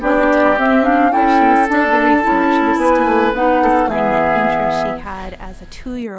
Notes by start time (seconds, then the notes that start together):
0.00 B3 D4 G4 D5
0.57 C4 E5
0.82 D4 F5
1.11 C#4 E4 A4 G5
1.69 D4 A5
2.22 C#4 E4
2.76 B3 B4 G#5
3.05 A3
3.32 B3 D#4 F#5
3.62 A4
3.87 E3 B3 G#4 E5